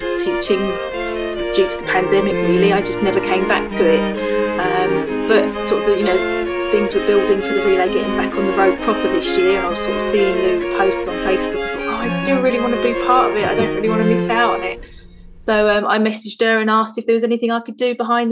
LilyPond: <<
  \new Staff \with { instrumentName = "violin" } { \time 4/4 \tempo 4 = 130 c''8 d''8 dis''4 f''8 dis''8 d''4 | c''2 ais'2 | dis''4 c''4 ais'4 gis'4 | dis''4 f''4 cis''4 dis''4 |
f''4 dis''4 cis''4 dis''4 | f''4 dis''4 f''8 dis''8 cis''4 | dis''4 f''8 g''8 gis''4 dis''4 | cis''4 dis''4 c''4 cis''4 | }
  \new Staff \with { instrumentName = "violin" } { \time 4/4 gis'8 ais'8 c''2 ais'4~ | ais'4 a'4 f'2 | ais'4 gis'4 g'4 dis'4 | c''2 ais'4 gis'4~ |
gis'4. fis'8 f'4 dis'4 | gis'8 ais'8 c''2 ais'4 | gis'2 cis''4 c''4~ | c''8 ais'4. a'4 ais'4 | }
  \new Staff \with { instrumentName = "viola" } { \time 4/4 f'4 g'4 f'2 | g'4 f'8 dis'8 d'2 | dis'2~ dis'8 cis'8 c'4 | gis'4 f'2 dis'4 |
cis'4 c'4 cis'4 gis'8 fis'8 | f'8 g'8 gis'8 fis'8 f'2 | dis'4 cis'2 gis'8 fis'8 | f'4 fis'4 f'2 | }
  \new Staff \with { instrumentName = "cello" } { \time 4/4 f'4 c'8 ais8 a4 ais4 | dis4 f4 ais,4 gis4 | g4 gis4 dis4 gis4~ | gis4 a4 ais4 c'4 |
cis'4 gis4 ais4 c'4 | cis'4 gis4 a4 ais4 | c'4 cis'4 f8 fis8 gis4 | ais4 dis4 f4 ais4 | }
>>